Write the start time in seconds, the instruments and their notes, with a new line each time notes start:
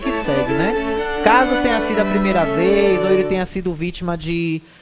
0.00 cello A3, viola E4, violin C#5 A5
0.24 cello B3, viola D4, violin D5
0.46 cello C#4, viola E4, violin A4
0.73 cello A3, viola C#4
0.96 viola D4, cello D4, violin F#5
1.20 cello C#4
1.44 cello B3, violin B4
1.69 cello A3
1.92 cello G3, violin E5
2.39 cello A3, viola C#4, violin A4
2.66 violin D5
2.89 cello D3, viola F#4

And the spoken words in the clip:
que segue, né? Caso tenha sido a primeira vez, ou ele tenha sido vítima de